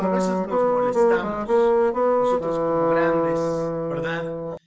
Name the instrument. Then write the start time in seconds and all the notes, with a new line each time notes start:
bassoon
0.00 F#3
0.49 B3
0.93 A#3
1.22 G#3
1.47 A#3
1.93 B3
2.39 E3